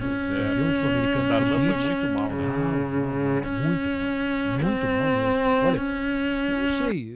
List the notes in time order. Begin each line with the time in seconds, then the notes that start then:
0.00 C#4
2.30 C#3
3.43 C#4
4.62 C4
5.76 C#4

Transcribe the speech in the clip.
Pois é, Campeão é. sul-americano O Darlan sub-20. foi muito mal, né? Mal, mal, mal. Muito mal. Muito mal mesmo. Olha, eu não sei.